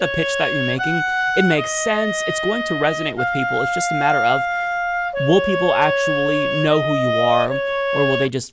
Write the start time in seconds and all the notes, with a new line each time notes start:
0.00 C#5
0.78 F#5
1.56 D#5
3.16 F5
5.13 C#5
6.69 D#5
7.48 C#5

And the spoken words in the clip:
the pitch that you're making, it makes sense. It's going to resonate with people. It's just a matter of will people actually know who you are or will they just